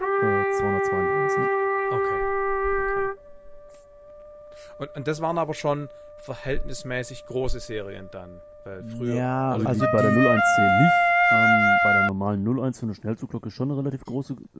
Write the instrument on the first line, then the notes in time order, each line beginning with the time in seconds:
trumpet
0.00 G4
3.15 D5
9.79 D#5
10.36 F5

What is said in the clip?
äh, 232. Okay, okay. Und, und das waren aber schon verhältnismäßig große Serien dann, weil früher. Ja, also, also bei der 0110 nicht. Ähm, bei der normalen 01 für eine Schnellzuglok ist schon ein relativ große,